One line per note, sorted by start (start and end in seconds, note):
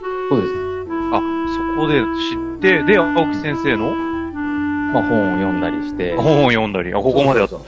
0.00 0.85 F#4
0.85 2.58 E4
2.58 3.45 D4
3.47 4.32 E4
4.32 6.06 D4
6.07 6.49 E4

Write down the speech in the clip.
そうです。あ、そこで知って、で、青木先生の？まあ本を読んだりして。本を読んだり、あ、ここまでは